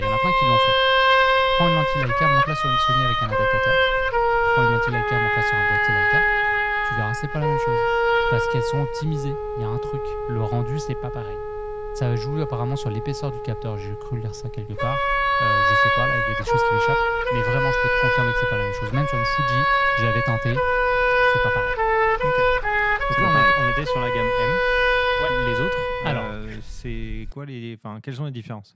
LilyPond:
\new Staff \with { instrumentName = "oboe" } { \time 4/4 \tempo 4 = 73 c''2~ c''8 cis''8 dis''4 | c''4 ais'4 gis'2~ | gis'4 ais'2 gis'4~ | gis'1~ |
gis'2 cis''2 | ais'4 b'2 cis''4~ | cis''4 b'4. a'8 b'8 gis'8 | cis''4 b'2. | }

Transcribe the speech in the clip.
Il y en a plein qui l'ont fait. Prends une lentille Leica, monte-la sur une Sony avec un adaptateur. Prends une lentille Leica, monte-la sur un boîtier Leica. Tu verras, c'est pas la même chose. Parce qu'elles sont optimisées. Il y a un truc. Le rendu, c'est pas pareil. Ça joue apparemment sur l'épaisseur du capteur. J'ai cru lire ça quelque part. Euh, je sais pas, là, il y a des choses qui m'échappent. Mais vraiment, je peux te confirmer que c'est pas la même chose. Même sur une Fuji, je l'avais tenté. C'est pas pareil. Ok. Donc là, on, pareil. est- on était sur la gamme M. Ouais. Les autres, Alors. euh, c'est quoi les, enfin, quelles sont les différences?